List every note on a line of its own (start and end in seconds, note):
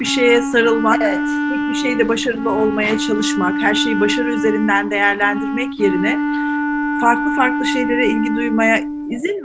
0.00 0.57 C#4
0.57 2.30 D4
2.30 2.87 C#4
2.87 5.18 D4
5.18 5.75 C#4
5.75 9.20 D4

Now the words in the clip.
bir şeye sarılmak, evet. tek bir şeyde başarılı olmaya çalışmak, her şeyi başarı üzerinden değerlendirmek yerine farklı farklı şeylere ilgi duymaya izin